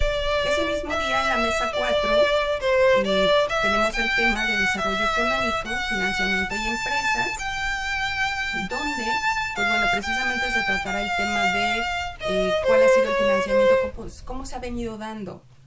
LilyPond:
\new Staff \with { instrumentName = "violin" } { \time 4/4 \tempo 4 = 138 d''2 e''2 | d''2 c''4 d''4 | e''4 g''4 fis''4 e''4~ | e''4 fis''2 a''4~ |
a''4 g''2. | a''2 f''4 g''4~ | g''4 f''2. | dis''4 c''4 cis''4 c''4 | }